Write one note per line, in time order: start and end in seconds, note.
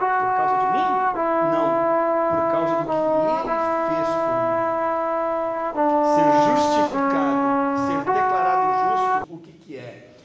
0.00 1.14 F#4
1.14 2.86 E4
2.86 3.44 D#4
3.46 5.75 E4
5.75 6.90 D4
6.91 8.06 C#4
8.06 9.22 F#4